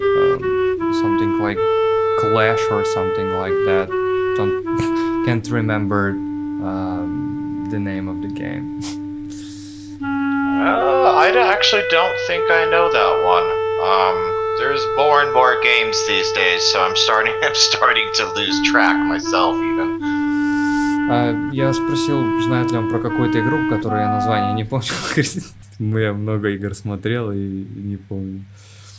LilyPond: \new Staff \with { instrumentName = "clarinet" } { \time 4/4 \tempo 4 = 78 g'8 fis'8 e'4 a'2~ | a'8 g'8 fis'4 e'4 d'4~ | d'1~ | d'4 cis'4 fis'4 b'4 |
a'1~ | a'1 | d'4 e'4 d'2 | e'2 dis'4 b4 | }